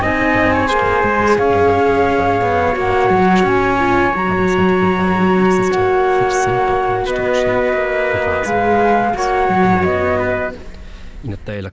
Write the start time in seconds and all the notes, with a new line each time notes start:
0.00 C4 D#4 D#5 G#5
0.53 C#5
0.67 A#3 G#4 C5
1.03 G#3
1.37 C#4 C#5 F5
2.41 B3
2.72 A#3 F#4 F#5
3.09 F#3
3.42 C#4 G#5
3.78 F4
4.14 F#3 F#4 A#5
5.70 A#3 F#5
7.05 B3 B4 D#5
7.73 A#3
8.45 G#3 G#4 F5
9.12 A#3 F#4 C#5 F#5
9.48 F#3
9.83 B3 D#5
10.18 B4